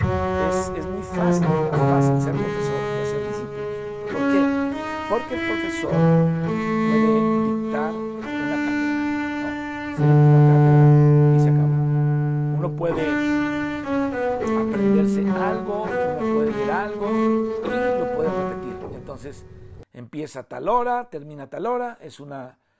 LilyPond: \new Staff \with { instrumentName = "double bass" } { \time 4/4 \tempo 4 = 102 fis2 f8 dis8 cis4 | gis2. cis'4 | dis'4 e'4 e4 a4~ | a2 d'2~ |
d'4 d2.~ | d2 d'4. cis'8 | b8 a8 g4 fis4 b8 a8 | gis4 a4 b4 fis4 | }